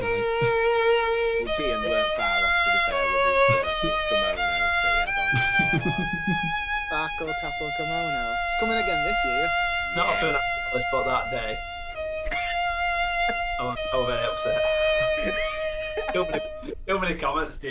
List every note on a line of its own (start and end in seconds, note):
0.00 1.45 A#4
1.46 2.18 D#5
2.18 2.90 F5
2.91 3.63 C#5
3.63 4.35 D#5
4.36 5.06 F5
5.06 5.78 G5
5.80 7.25 G#5
7.27 11.94 F5
11.94 12.30 D#5
12.31 13.75 F5
13.75 16.64 D#5